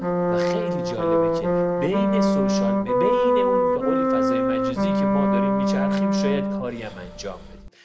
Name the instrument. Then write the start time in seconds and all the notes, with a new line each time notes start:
bassoon
0.00 F3
0.96 E3
1.42 F3
1.90 G3
2.85 B3
3.79 C4
4.74 G3